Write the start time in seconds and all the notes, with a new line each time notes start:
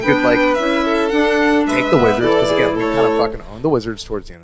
0.00 B3 D4 B4 G5
0.54 C#4 E4 E5
0.84 A4
1.08 D4 F#5
1.66 G#3 B4 E5
1.93 B3
2.19 E3 E4 A4 D5
2.48 G#4
2.74 A3 A4 C#5